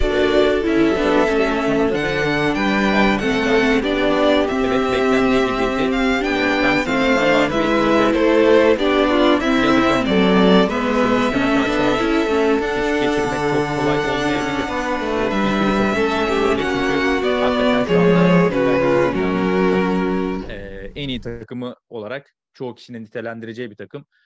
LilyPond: <<
  \new Staff \with { instrumentName = "violin" } { \time 4/4 \tempo 4 = 94 d''4 e''2 fis''4 | g''4 fis''4 d''4 e''4~ | e''4~ e''16 f''8 g''4 f''4 e''16~ | e''8. c''4 d''4 e''4 d''16~ |
d''8. e''2. fis''16~ | fis''1 | e''2 fis''4 d''4 | cis''4 b'4 ais'2 | }
  \new Staff \with { instrumentName = "violin" } { \time 4/4 a'1 | b'4 a'4 g'2~ | g'2~ g'8. c''4 b'16~ | b'8. a'4 g'8 f'8 e'4 a'16~ |
a'8. b'4 a'2~ a'16~ | a'2. b'4~ | b'4 a'8 g'8 fis'2 | gis'4 fis'8 f'8 fis'2 | }
  \new Staff \with { instrumentName = "viola" } { \time 4/4 fis'4 e'8 d'8 cis'4 d'4~ | d'4 c'4 d'4 c'4~ | c'4.~ c'16 d'4 c'8 d'8 e'16~ | e'4.~ e'16 d'4 c'4~ c'16~ |
c'8. b4 cis'8 d'8 e'8 cis'8 d'16~ | d'1~ | d'4 cis'2 b4 | gis4 cis'2. | }
  \new Staff \with { instrumentName = "cello" } { \time 4/4 d'4 cis'8 b8 a4 d4 | g4 a4 b4 c'4~ | c'4.~ c'16 b4 a4 gis16~ | gis8. a4 b4 c'4 fis16~ |
fis8. gis4 a8 b8 cis'8 a8 d'16~ | d'8. d4~ d16 d'8 cis'8 b8 a8 | g4 a4 ais4 b4 | f4 cis4 fis2 | }
>>